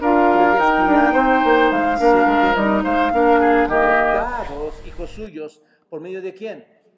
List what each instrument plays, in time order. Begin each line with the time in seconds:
0.00 bassoon D4, clarinet F4, oboe A#4, flute F5
0.56 clarinet D#4, bassoon D#4, flute G5
0.86 bassoon D4
1.12 bassoon C4, oboe C5
1.44 bassoon A#3
1.71 bassoon G#3, flute F5
1.97 bassoon A#3, clarinet D4, oboe A#4
2.26 bassoon G#3
2.54 bassoon G3, clarinet D#4, flute D#5
2.83 bassoon G#3, oboe C5, flute F5
3.12 bassoon A#3, clarinet D4, oboe A#4
3.39 oboe G#4
3.68 bassoon D#3, clarinet A#3, oboe G4, flute D#5